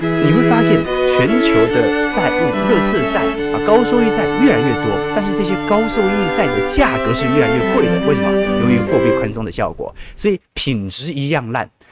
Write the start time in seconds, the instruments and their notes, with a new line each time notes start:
0.00 cello E3, viola E4, violin G#4 E5
0.84 cello B3, viola F#4, violin B4 D#5
1.25 cello C#4, viola E4, violin A4 E5
1.68 viola D4, cello D4, violin F#5
2.11 cello B3, violin B4
2.52 cello G3, violin E5
2.94 cello A3, viola C#4, violin A4
3.36 cello D3, viola D4, violin F#5
5.47 violin F5
5.91 cello B3, violin G4
6.74 viola C4, cello C4, violin E5
7.17 cello A3, violin A4
7.40 violin F5
7.57 cello G3, violin E5
7.81 cello F3, violin D5
8.00 cello G3, violin G4
8.45 cello G2, viola B3
8.67 violin F4
8.85 cello C3, viola G3, violin E4 C5